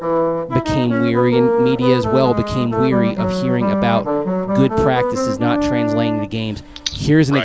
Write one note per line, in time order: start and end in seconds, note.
0.00 0.45 E3
0.49 0.64 E4
0.64 0.86 D#4
0.89 1.11 C#4
1.14 1.30 B3
1.30 1.75 A#3
1.80 2.02 B3
2.02 2.22 A3
2.22 2.67 G#3
2.71 2.90 A3
2.90 3.12 G3
3.16 3.59 F#3
3.59 4.04 G3
4.04 4.25 D3
4.25 4.47 F#3
4.47 4.68 G3
4.68 4.90 A3
4.93 5.14 B3
5.14 5.36 C4
5.39 6.28 D4